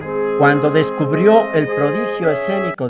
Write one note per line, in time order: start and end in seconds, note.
0.00 2.19 G#3
0.00 1.65 C4
0.00 1.09 G#4
0.00 1.64 G#4
1.12 2.22 D#5
1.64 2.74 G#4
1.64 2.19 C5
2.19 2.74 C#4
2.19 2.74 C#5
2.19 2.74 E5